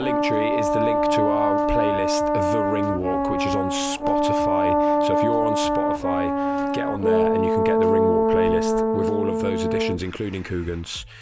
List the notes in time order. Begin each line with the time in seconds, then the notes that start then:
0.00 D4
2.99 C#4
4.00 D4
5.99 C#4
6.99 A3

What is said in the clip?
link tree is the link to our playlist, The Ring Walk, which is on Spotify. So if you're on Spotify, get on there and you can get the Ring Walk playlist with all of those additions, including Kugan's.